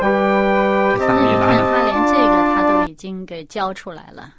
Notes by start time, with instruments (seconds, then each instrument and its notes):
0.00 bassoon G3, trombone G4, flute B4, trumpet G5
0.97 bassoon C4, flute D#5, trumpet A5
1.90 bassoon D4, trombone F4, flute D5